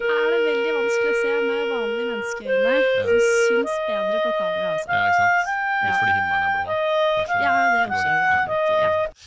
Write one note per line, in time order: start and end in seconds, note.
0.00 2.42 A#4
2.44 3.04 C5
3.04 3.63 A#4
3.63 4.84 D#5
4.87 5.45 F5
5.45 6.66 G5
6.66 7.26 D#5
7.27 7.87 F5
7.88 8.47 F#5
8.47 9.07 D#5